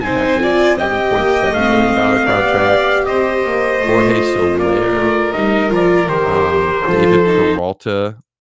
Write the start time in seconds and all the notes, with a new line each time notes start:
0.00 C4 D#4 C5 G#5
0.40 F4 D5
0.77 G4 D#5 G5
1.16 A#3
1.50 A3 F5
1.56 C4
2.26 B3 G4 D5
3.05 C4 C5 D#5
3.44 A#3
3.80 A3 F4
4.57 A#3 A#4 D5
4.95 A3
5.32 G3 D#4 D#5
5.69 F3 F4 D5
6.07 D#3 G4 C5
6.85 F3 F4 A4
7.26 D#4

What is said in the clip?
and has a 7.7 million dollar contract. Jorge Soler, um, David Peralta,